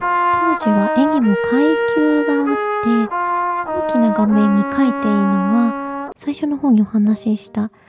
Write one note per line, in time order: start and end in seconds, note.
0.00 0.60 F4
0.60 1.22 D#4
1.22 2.45 A#4
2.45 3.07 G#4
3.10 3.66 F4
3.66 4.27 D#4
4.28 6.12 C#4